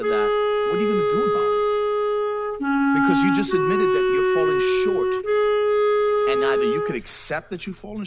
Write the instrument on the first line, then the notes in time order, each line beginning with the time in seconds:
clarinet
0.00 G#4
2.59 C#4
3.47 F#4
5.23 G#4